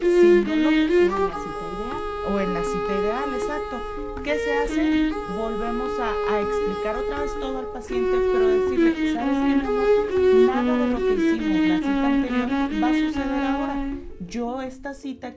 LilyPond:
\new Staff \with { instrumentName = "viola" } { \time 4/4 \tempo 4 = 137 f'4 dis'4 f'8 g'8 gis'4~ | gis'1~ | gis'4.~ gis'16 ais'4 dis'4 gis'16~ | gis'1~ |
gis'2 fis'2 | e'8 dis'8 cis'4 gis'4 fis'4 | b4 fis'8 e'8 dis'4 cis'4 | b8 cis'8 dis'4 cis'2 | }